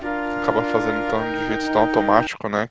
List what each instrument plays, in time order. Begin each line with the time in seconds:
0.00 bassoon D4, cello F4, oboe A#4, clarinet F5
1.16 bassoon D#4, cello D#4, clarinet G5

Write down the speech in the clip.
Acaba fazendo então de jeito tão automático, né?